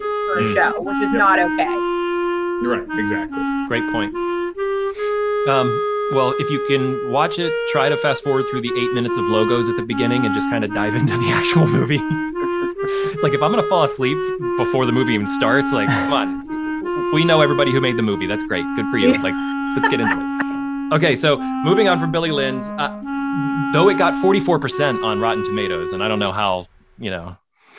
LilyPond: \new Staff \with { instrumentName = "clarinet" } { \time 4/4 \tempo 4 = 73 gis'4 cis'8 dis'8 f'4. dis'8 | cis'8 dis'8 f'8 g'8 gis'2~ | gis'4 ais'4 gis'8 fis'8 f'4 | cis'4 dis'8 f'4 dis'8 f'8 g'8 |
gis'4 fis'8 f'8 dis'8 cis'4. | dis'8 f'4. dis'8 cis'4.~ | cis'2 c'4 gis4 | cis'2 fis'2 | }